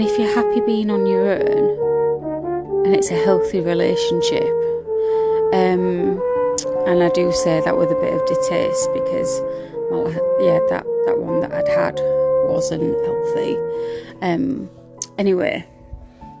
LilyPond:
\new Staff \with { instrumentName = "horn" } { \time 4/4 \tempo 4 = 136 gis'2 ais'4 gis'4 | ais'4 dis'8 f'8 g'4 a'4 | ais'2. a'4~ | a'4 ais'8 g'8 b'4 c''4~ |
c''1~ | c''2 ais'4 c''4~ | c''8 ais'4 c''8 d''4 c''4~ | c''4 ais'2. | }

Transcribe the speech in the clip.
if you're happy being on your own, and it's a healthy relationship. Um, and I do say that with a bit of distaste because, well, yeah, that, that one that I'd had wasn't healthy. Um, anyway,